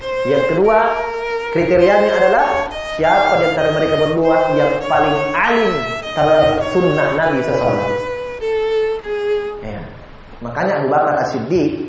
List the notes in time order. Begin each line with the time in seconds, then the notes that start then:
0.00 C5
0.64 A#4
1.78 C5
2.38 C#5
2.71 D#5
3.03 F5
3.58 D#5
4.24 C5
4.81 C#5
5.44 E5
6.02 D#5
6.60 C#5
7.22 B4
8.39 A4
9.03 G#4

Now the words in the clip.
Yang kedua, kriterianya adalah siapa di antara mereka berdua yang paling alim terhadap sunnah Nabi SAW. Ya. Makanya Abu Bakar As-Siddiq